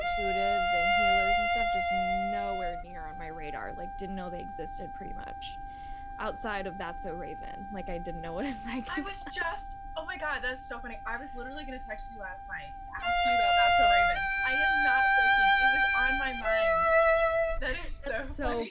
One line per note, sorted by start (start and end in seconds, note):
0.00 2.83 F5
2.83 13.02 G5
13.02 14.15 F5
14.15 16.41 G5
16.44 17.57 E5